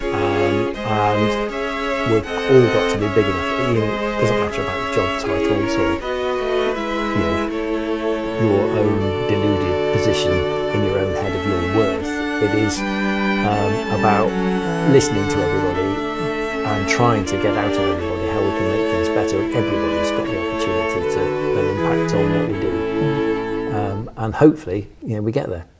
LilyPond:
<<
  \new Staff \with { instrumentName = "violin" } { \time 4/4 \tempo 4 = 80 cis''4 dis''4 e''4 fis''4 | e''4 dis''4 e''4 cis''4 | dis''4 e''4 cis''2 | d''2. e''4 |
fis''4 g''4 a''4 fis''4~ | fis''4 e''2 d''4 | cis''2 d''4 cis''4 | b'2 a'2 | }
  \new Staff \with { instrumentName = "violin" } { \time 4/4 gis'4 c''4 cis''4 dis''4 | cis''4 c''4 cis''4 gis'8 ais'8 | b'2 a'2~ | a'1~ |
a'4 b'4 a'2~ | a'2. f'8 g'8 | a'2 b'4 a'4~ | a'4 gis'4 e'2 | }
  \new Staff \with { instrumentName = "viola" } { \time 4/4 f'4 gis'2 a'4 | gis'2. e'4 | fis'4 e'2~ e'16 fis'8 g'16 | fis'2. cis'4 |
d'2 cis'2 | d'2 cis'4 d'4 | e'1 | fis'4 e'8 d'8 cis'2 | }
  \new Staff \with { instrumentName = "cello" } { \time 4/4 cis'4 gis4 cis'4 c'4 | cis'4 gis4 cis'2 | b8 a8 gis4 a4 a,4 | d2. a4 |
d'4 g4 a8 g8 fis8 e8 | d4 a2 ais4 | a2 gis4 a4 | d4 e4 a,2 | }
>>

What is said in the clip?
Um, and we've all got to be big enough. It doesn't matter about job titles or, you know, your own deluded position in your own head of your worth. It is um, about listening to everybody and trying to get out of everybody how we can make things better. And everybody's got the opportunity to then impact on what we do. Mm-hmm um, and hopefully, you know, we get there.